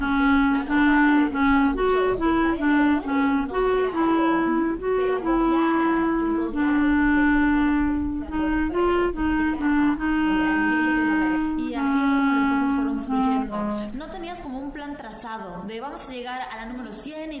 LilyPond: \new Staff \with { instrumentName = "clarinet" } { \time 4/4 \tempo 4 = 138 cis'4. d'4. cis'4 | fis'4 e'4 d'4 cis'4 | fis'4 e'2 fis'4 | e'2. d'4~ |
d'2. dis'4 | f'4 dis'4 d'4 dis'4~ | dis'2. cis'4~ | cis'2 c'4 gis4 | }